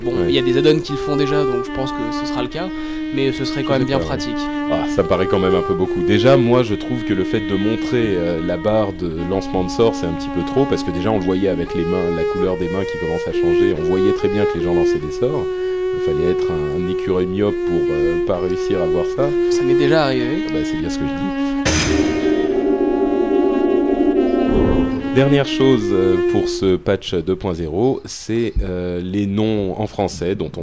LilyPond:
\new Staff \with { instrumentName = "viola" } { \time 4/4 \tempo 4 = 72 f'4 g'4 d'4 dis'4~ | dis'4 d'4 g'4 f'4 | dis'2. cis'4~ | cis'2 gis'4 ais'4 |
f'8 fis'8 gis'8 f'8 fis'2~ | fis'4 f'4 fis'4 f'4 | dis'4 cis'4 dis'4 cis'4~ | cis'4 c'4 cis'8 dis'8 f'4 | }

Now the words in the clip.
Bon, il Ouais. y a des add-ons qui le font déjà, donc je pense que ce sera le cas, mais ce serait quand même bien pas, ouais. pratique. Ah, ça me paraît quand même un peu beaucoup. Déjà, moi, je trouve que le fait de montrer euh, la barre de lancement de sort, c'est un petit peu trop, parce que déjà, on le voyait avec les mains, la couleur des mains qui commence à changer. On voyait très bien que les gens lançaient des sorts. Il fallait être un, un écureuil myope pour euh, pas réussir à voir ça. Ça m'est déjà arrivé. Ah Bah, c'est bien ce que je dis. Dernière chose euh, pour ce patch 2.0, c'est euh, les noms en français dont on